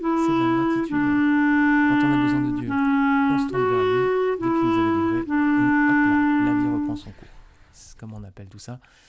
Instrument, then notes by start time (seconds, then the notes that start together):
clarinet
0.00 E4
0.88 D4
2.66 C#4
3.50 F#4
4.38 E4
5.25 D4